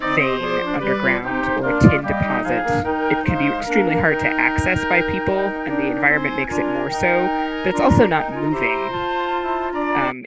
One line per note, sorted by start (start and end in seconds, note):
0.00 0.39 C4
0.00 0.20 D#4
0.00 0.18 D5
0.00 0.39 D#5
0.18 0.41 G4
0.18 0.79 C5
0.39 0.79 F3
0.39 0.61 G#4
0.39 1.22 D5
0.63 0.79 D4
0.79 1.21 G3
0.79 1.00 G4
0.79 1.20 B4
1.00 1.21 F4
1.21 1.62 C3
1.21 1.62 D#4
1.21 1.61 G4
1.21 1.62 C5
1.61 1.81 A#3
1.61 1.82 D4
1.61 2.02 F4
1.61 2.03 D5
1.81 2.02 G#3
1.81 2.00 F4
2.00 2.43 G3
2.00 2.20 A#3
2.00 2.43 G4
2.00 2.44 D#5
2.24 2.64 D#4
2.43 2.63 F3
2.43 2.83 G#4
2.43 2.84 F5
2.63 2.82 A#3
2.63 2.82 D4
2.82 3.23 D#3
2.82 3.63 D#4
2.82 3.23 A#4
2.82 3.24 G5
3.23 3.66 G#3
3.23 3.63 C5
3.23 4.04 F5
3.63 4.04 A#3
3.63 4.05 D4
3.63 6.06 A#4
4.04 5.25 D#3
4.04 6.48 D#4
4.04 6.07 G5
5.25 5.66 D#4
5.68 6.07 D4
6.06 6.47 C4
6.06 6.47 C5
6.06 6.87 G#5
6.48 6.89 D4
6.48 6.88 F4
6.48 8.50 A#4
6.87 7.69 D#4
6.87 7.70 D#4
6.87 7.48 G5
7.49 7.69 G#5
7.69 8.11 D4
7.69 8.10 F4
7.69 8.10 A#5
8.10 8.30 D#4
8.10 8.52 D#4
8.10 8.30 G5
8.30 8.51 F4
8.30 8.40 G#5
8.43 8.92 A#5
8.51 8.92 E4
8.51 8.89 G4
8.51 9.72 C5
8.89 10.11 F4
8.89 9.42 F4
8.89 9.71 A5
9.42 9.72 E4
9.71 10.12 D4
9.71 10.12 D5
9.71 10.12 A#5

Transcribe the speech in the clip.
vein underground or a tin deposit, it can be extremely hard to access by people, and the environment makes it more so. But it's also not moving. Um,